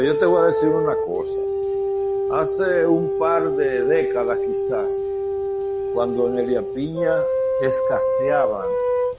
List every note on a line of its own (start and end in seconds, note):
0.00 1.10 A4
1.10 6.93 G4
6.94 8.58 C5
8.58 9.13 B4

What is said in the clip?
yo te voy a decir una cosa. Hace un par de décadas quizás, cuando en Elia Piña escaseaban